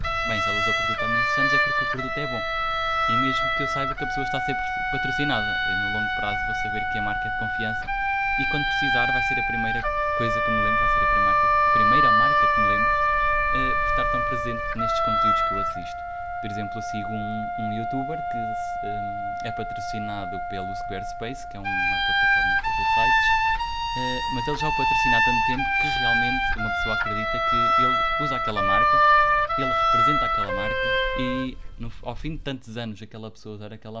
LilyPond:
\new Staff \with { instrumentName = "oboe" } { \time 4/4 \tempo 4 = 61 e''4 d''4 e''2 | fis''1 | g''2 d''2~ | d''2. e''4 |
f''1~ | f''2 g''4 a''4 | ais''4 a''4 g''4 f''8 e''8~ | e''4 d''4 e''4 c''4 | }